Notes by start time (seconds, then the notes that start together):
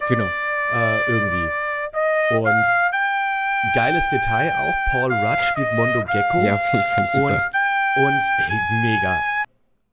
0.00 D5
1.93 D#5
2.44 F5
2.92 G5
5.09 F5
5.55 D#5
6.07 F5
7.52 G5
8.49 G#5